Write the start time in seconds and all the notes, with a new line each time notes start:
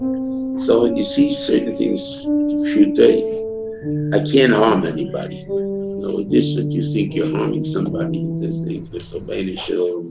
0.00 C4
0.81 C#4
2.23 D4
3.03 A3
3.82 D3
4.67 F#3
5.47 G3
6.28 D3
7.09 D#3
7.91 E3